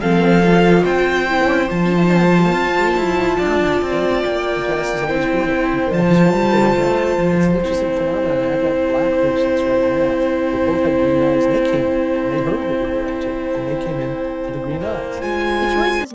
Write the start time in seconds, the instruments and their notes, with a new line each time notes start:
0.00 cello F3, viola C4, violin A4 F5
0.42 viola F4
0.83 cello C4, violin C5 G5
1.29 viola E4
1.68 cello F3, viola F4, violin A5
2.52 cello F4
2.96 cello E4
3.37 cello D4, violin D5
3.81 cello C4
4.23 cello A#3, violin G5
5.08 cello C4, viola E4, violin C5
5.91 cello F3, viola F4, violin A5
6.32 cello G3
6.75 cello A3
7.17 cello F3
7.61 cello C4, viola E4, violin G5
14.80 cello A#3
15.20 cello G#3, viola F4, violin G#5